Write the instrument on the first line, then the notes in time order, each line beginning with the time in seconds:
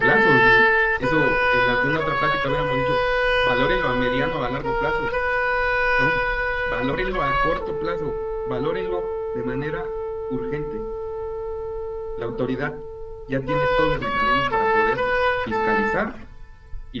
oboe
0.00 A4
1.01 B4
1.99 C#5
2.48 B4
4.63 A#4
5.11 B4
7.12 C#5
7.60 A4
13.47 B4
14.01 C#5
14.50 A4
14.96 B4
15.50 A4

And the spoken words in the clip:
plazo. Eso en alguna otra plática hubiéramos dicho, valórenlo a mediano o a largo plazo, ¿no? Valórenlo a corto plazo, valórenlo de manera urgente. La autoridad ya tiene todos los mecanismos para poder fiscalizar y